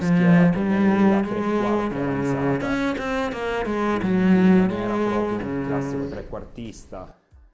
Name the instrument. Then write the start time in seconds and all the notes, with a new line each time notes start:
cello
0.00 F3
0.55 G3
1.24 G#3
1.91 C#3
2.61 C#4
2.98 C4
3.32 A#3
3.65 G#3
4.02 F#3
4.69 G#3
5.42 C#3